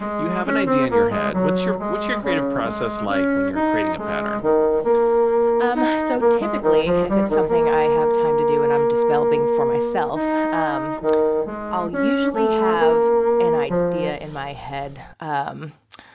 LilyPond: \new Staff \with { instrumentName = "bassoon" } { \time 4/4 \tempo 4 = 136 gis4 cis'8 c'8 ais8 gis8 fis4 | gis4 cis4 gis4 cis'4 | dis'4 gis4 dis4 ais4~ | ais4 dis'4 ais8 gis8 dis8 f8 |
g8 dis8 ais2.~ | ais2. dis'4~ | dis'4 dis4 gis4 cis'4 | a4 ais2 f4 | }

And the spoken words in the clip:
You have Mm-hmm. an idea in your head. What's your what's your creative process like when you're creating a pattern? Um, so typically, if it's something I have time to do and I'm developing for myself, um, I'll usually have an idea in my head. Um,